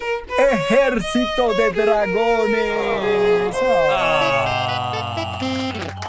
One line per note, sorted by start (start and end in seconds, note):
0.00 0.23 A#4
0.28 0.48 B4
0.48 0.98 C#5
1.00 1.48 D#5
1.48 1.73 C#5
1.74 1.99 G#4
2.00 3.00 A#4
3.01 3.51 G#4
3.52 3.97 C5
3.97 4.47 C#5